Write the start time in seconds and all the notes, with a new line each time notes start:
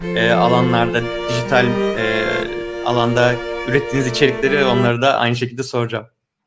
0.00 F3 F4 A4 C5
0.97 A#3 A#4 D5
1.24 A3
1.44 G3 D#5
1.51 G4
1.95 A3 F4 C5 F5
2.44 A#3 A#4 D5
3.96 A3
4.42 G3 G4 E5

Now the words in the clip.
e, alanlarda, dijital e, alanda ürettiğiniz içerikleri onları da aynı şekilde soracağım.